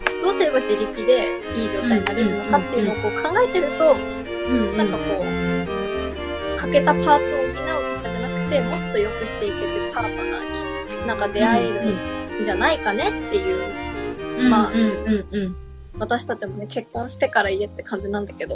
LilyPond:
<<
  \new Staff \with { instrumentName = "violin" } { \time 4/4 \tempo 4 = 127 dis''2 cis''4 dis''4 | f''2 fis''4 f''4~ | f''4 d''4 dis''4 f''4 | dis''4 d''4 c''2 |
e''4 f''2. | ais''4 g''8 gis''8 ais''4 gis''4~ | gis''2 ais''8 gis''8 g''4 | f''2 dis''4 c''4 | }
  \new Staff \with { instrumentName = "violin" } { \time 4/4 ais'4 gis'4 ais'4 gis'4~ | gis'2 ais'4 c''4~ | c''4 ais'2 a'4 | g'4 f'8 g'8 a'2 |
c''2. d''8 dis''8 | d''4 ais'4 dis''8 cis''8 c''4 | d''4 dis''4 ais'2~ | ais'8 c''8 ais'8 gis'8 g'4 gis'4 | }
  \new Staff \with { instrumentName = "viola" } { \time 4/4 fis'4 dis'4 f'4 dis'4 | cis'2. c'4~ | c'4 f'4 dis'8 d'8 c'4 | ais8 c'8 d'8 dis'8 f'2 |
g'4 a'2 ais'4 | f'4 dis'8 f'8 g'4 gis'8 g'8 | f'4 dis'4 f'4 dis'4~ | dis'4 d'4 dis'2 | }
  \new Staff \with { instrumentName = "cello" } { \time 4/4 dis'8 cis'8 c'4 ais4 c'4 | cis'4 c'4 ais4 a4~ | a4 ais4 dis4 f4 | g8 a8 ais4 f4 f'4 |
c'4 f2 ais8 c'8 | d'8 ais8 dis'2 gis4 | ais4 c'4 d'4 dis'4 | ais4 ais,4 dis4 gis4 | }
>>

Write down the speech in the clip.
どうすれば自力でいい状態になれるのかっていうのをこう考えてると、う、なんかこう欠けたパーツを補うとかじゃなくてもっと良くしていけるパートナーになんか出会えるんじゃないかねっていう、うん、まあうんうん。うん私たちもね結婚してから家って感じなんだけど。